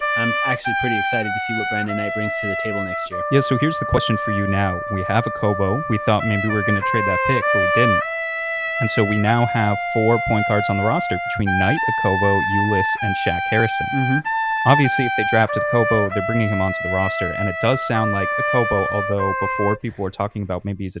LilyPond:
\new Staff \with { instrumentName = "trumpet" } { \time 4/4 \tempo 4 = 97 d''4 g''4 fis''4 e''4~ | e''4 d''2.~ | d''2 e''8 d''8 c''4 | d''4 e''2 f''4~ |
f''2~ f''8 g''8 a''4~ | a''4 g''2 a''4 | g''4 d''4 e''2~ | e''4 d''2 c''4 | }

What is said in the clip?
I'm actually pretty excited to see what Brandon Knight brings to the table next year. Yeah, so here's the question for you now. We have Okobo. We thought maybe we were going to trade that pick, but we didn't. And so we now have four point guards on the roster between Knight, Okobo, Ulis, and Shaq Harrison. Mm-hmm. Obviously, if they drafted Okobo, they're bringing him onto the roster. And it does sound like Okobo, although before people were talking about maybe he's a